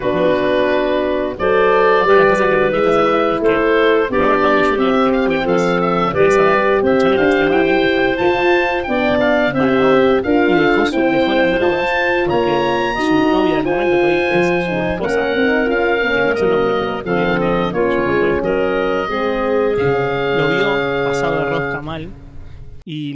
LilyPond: <<
  \new Staff \with { instrumentName = "oboe" } { \time 4/4 \tempo 4 = 88 b'2 d''2 | e''4 c''4 d''4 e''8 f''16 g''16 | f''8 e''8 d''4 e''8 f''8 g''4 | a''4 g''8 f''8 e''4 f''4 |
g''4 a''4 ais''2 | gis''2 fis''4 f''4 | dis''4 f''8 dis''8 cis''4 dis''4~ | dis''4 f''2. | }
  \new Staff \with { instrumentName = "clarinet" } { \time 4/4 fis'2 c''4 b'4~ | b'4 a'4 g'2 | a'4 b'4 c''2~ | c''4 d''4 c''4 ais'8 a'8 |
c''2 cis''4 dis''4 | c''2 ais'2~ | ais'4 a'4 f'4 ais'4 | gis'1 | }
  \new Staff \with { instrumentName = "horn" } { \time 4/4 d'2 a'4 g'8 fis'8 | e'2 d'4 c'4~ | c'4 g'2. | f'4 d'4 g'4 f'4 |
c'4 f'2 fis'4 | f'4. dis'8 cis'8 dis'8 f'8 cis'8 | ais4 c'4 cis'2 | c'4 cis'2. | }
  \new Staff \with { instrumentName = "tuba" } { \time 4/4 b2 fis4 g4 | gis4 a4 b4 c'4 | f4 g4 c'8 d'8 e'4 | f'4 b4 c'4 d'4 |
e'4 f'4 ais4 dis'4 | f'4 f4 ais8 c'8 cis'8 ais8 | fis4 f4 ais8 gis8 fis4 | gis4 cis2. | }
>>